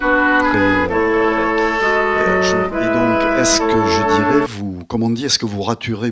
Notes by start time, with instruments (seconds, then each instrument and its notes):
0.00 bassoon B3, clarinet D4, oboe F#4, flute B4
0.43 oboe G#4
0.89 bassoon A3, clarinet E4, oboe A4, flute C#5
1.80 bassoon G#3, clarinet F#4, flute D#5
2.24 bassoon F#3
2.69 bassoon G#3, clarinet E4, oboe B4, flute E5
3.59 bassoon A3, oboe A4, flute C#5
4.04 clarinet D4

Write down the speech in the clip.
très. Euh, euh, et donc, est-ce que je dirais, vous, comme on dit, est-ce que vous raturez